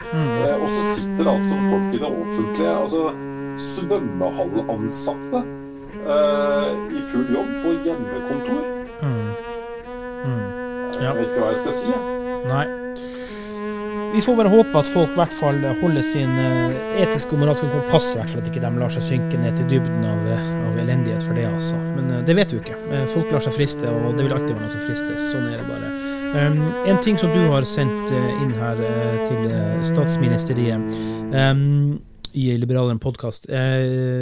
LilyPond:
\new Staff \with { instrumentName = "cello" } { \time 4/4 \tempo 4 = 61 ais8 gis8 g4 gis4 cis4~ | cis2 gis4 cis'4 | b4 ais4 b2~ | b4. gis4 cis'4 dis'8~ |
dis'8 e'8 a8 b4 e4.~ | e2. a4 | d4 d'4 cis'4 b8 a8 | gis4 a4 e4 a,4 | }